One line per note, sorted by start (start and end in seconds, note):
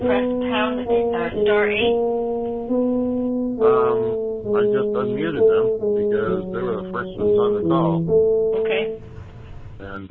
0.00 0.86 B3
0.86 1.31 A#3
1.34 1.79 G#3
1.80 2.68 A#3
2.68 3.58 B3
3.58 4.44 A3
4.44 5.34 G#3
5.36 5.79 A3
5.79 6.24 G#3
6.25 7.15 F#3
7.18 7.62 G#3
7.62 8.06 E3
8.07 8.97 A3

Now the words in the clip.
press pound eight- or star eight? Um, I just unmuted them because they were the first ones on the call. Okay. And